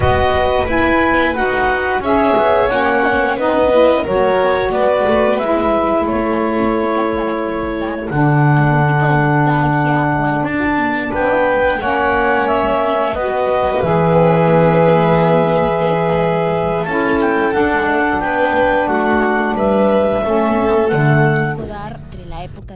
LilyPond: <<
  \new Staff \with { instrumentName = "clarinet" } { \time 4/4 \tempo 4 = 89 dis''4 gis''4 fis''4 e''4 | fis''4 dis''4 cis''4 d''4 | e''4 cis''2. | fis''2.~ fis''8 a''8~ |
a''8 g''4 fis''4 e''4 dis''8~ | dis''8 e''2.~ e''8~ | e''4 a''8 g''8 fis''4 g''4 | fis''4 e''2 fis''4 | }
  \new Staff \with { instrumentName = "violin" } { \time 4/4 b'2. cis''4~ | cis''4 b'4 ais'4 b'4~ | b'4 a'2.~ | a'1~ |
a'8 b'4 cis''2 b'8~ | b'1~ | b'4 a'2 b'4 | fis'4 b'4 a'2 | }
  \new Staff \with { instrumentName = "saxophone" } { \time 4/4 fis'4 e'4 fis'4 gis'4 | cis'4 dis'8 e'8 fis'2 | e'1 | d'1~ |
d'4. cis'2 fis'8~ | fis'8 gis'2.~ gis'8~ | gis'4 e'4 d'2~ | d'2 cis'4 a4 | }
  \new Staff \with { instrumentName = "double bass" } { \time 4/4 b4 e'4 dis'4 cis'8 b8 | ais4 b4 fis4 b8 a8 | gis4 a2. | d2.~ d8 d'8~ |
d'8 b4 ais2 b8~ | b8 e2.~ e8~ | e4 cis'4 d'4 b4 | a4 g4 a4 d4 | }
>>